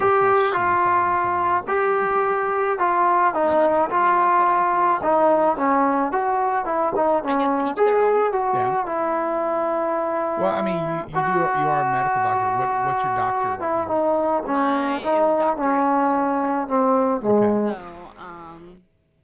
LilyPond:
\new Staff \with { instrumentName = "trombone" } { \time 4/4 \tempo 4 = 108 g'4 f'2 g'4~ | g'4 f'4 dis'4 f'4~ | f'4 dis'4 cis'4 fis'4 | e'8 dis'8 cis'4 gis'4 fis'4 |
e'1 | fis'1~ | fis'8 e'8 dis'4 cis'4 dis'4 | cis'2 c'4 gis4 | }